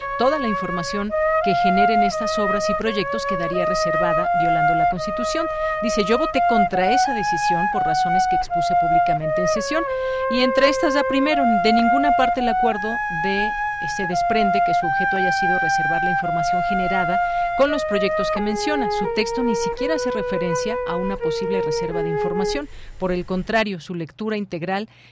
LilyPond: \new Staff \with { instrumentName = "flute" } { \time 4/4 \tempo 4 = 85 cis''4. dis''8 f''4 dis''4 | cis''4 dis''4 f''4 dis''4~ | dis''4 f''8 fis''8 gis''4 fis''4 | f''4 dis''8 cis''8 c''2 |
f''4. fis''8 gis''2 | f''4 g''2 f''4~ | f''4 dis''4 gis'4 ais'4 | b'2 ais'4 gis'4 | }